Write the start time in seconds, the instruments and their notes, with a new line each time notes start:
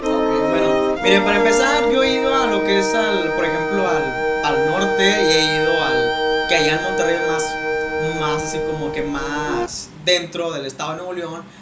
0.00 bassoon C4, saxophone D#4, horn A4, violin D#5
0.49 horn G4
0.96 bassoon A#3, saxophone D4, horn A#4, violin F5
1.94 saxophone D#4, bassoon D#4, violin G5
3.86 bassoon D#3
9.43 saxophone F4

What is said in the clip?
Ok, bueno, mire, para empezar, yo he ido a lo que es al, por ejemplo, al, al norte y he ido al, que allá en Monterrey es más, más así como que más dentro del estado de Nuevo León,